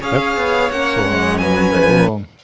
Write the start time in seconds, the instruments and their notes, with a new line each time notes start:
0.00 cello C#4, viola G#4, violin C#5 F5
0.36 cello B3
0.70 cello A#3, viola C#4, violin F#5
1.05 cello G#3
1.37 cello F#3, violin B4 G#5
1.79 cello F3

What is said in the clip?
Ja, Så det er jo